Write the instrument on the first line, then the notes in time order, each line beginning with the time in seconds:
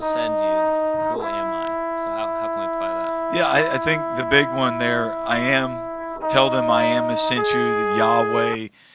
trombone
0.00 D#4
1.21 E4
6.20 D#4
7.36 G#4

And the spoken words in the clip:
send you. Who am I? So how how can we apply that? Yeah, I, I think the big one there. I am. Tell them I am has sent you. The Yahweh.